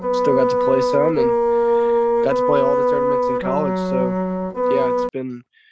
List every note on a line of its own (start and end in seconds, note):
0.00 1.13 B3
1.15 2.27 A#3
2.27 3.41 B3
3.41 4.53 F#3
4.53 5.09 B3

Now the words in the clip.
still got to play some and got to play all the tournaments in college. So, yeah, it's been,